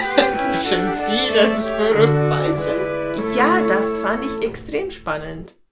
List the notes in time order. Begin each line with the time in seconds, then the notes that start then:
0.00 B3 G4 B4 G5
0.35 C#4 E4
0.62 D4 F#4 A4 F#5
0.80 G4
0.96 A4 D5
1.28 A3 E5
1.60 G4 C#5
1.91 D3 F#4 A4 D5
2.54 G#3 E4 B4
3.15 A3 A4 C#5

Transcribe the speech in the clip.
zwischen vieles Führungszeichen. Ja, das fand ich extrem spannend.